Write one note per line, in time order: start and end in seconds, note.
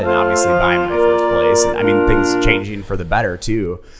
0.00 0.43 A3
0.00 1.77 F4
0.00 0.88 C5
0.00 0.89 F5
0.46 0.89 F3
0.88 1.76 A#3
0.88 1.75 A#4
0.88 1.74 D5
1.74 2.63 A#2
1.74 2.64 D4
1.74 2.65 F4
1.74 2.61 A#4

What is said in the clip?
And obviously buying my first place. And I mean, things changing for the better too too